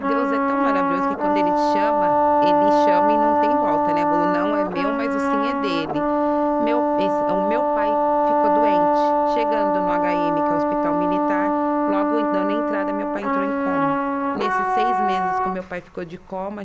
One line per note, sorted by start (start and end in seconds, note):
0.00 1.18 C#4
1.18 4.71 D4
4.71 5.88 C#4
5.89 13.22 D4
13.22 14.40 C#4
14.41 15.58 F#4